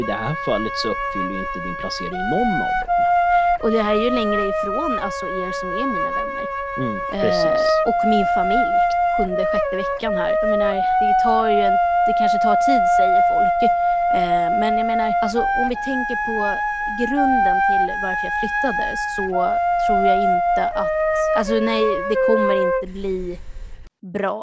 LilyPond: \new Staff \with { instrumentName = "flute" } { \time 4/4 \tempo 4 = 84 cis''2. fis''4 | f''4 dis''2 cis''4~ | cis''2 dis''4 f''4~ | f''4 dis''8 cis''8 dis''4 fis''4 |
f''1~ | f''4. g''8 gis''2 | g''4 gis''2 f''4~ | f''4 dis''4 cis''4 c''4 | }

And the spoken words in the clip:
i det här fallet så uppfyller ju inte din placering någon av dem. Och det här är ju längre ifrån alltså er som är mina vänner. Mm, Eh, och min familj, sjunde, sjätte veckan här. Jag menar, det tar ju en, det kanske tar tid säger folk. Eh, men jag menar, alltså om vi tänker på grunden till varför jag flyttade så tror jag inte att, alltså nej, det kommer inte bli bra.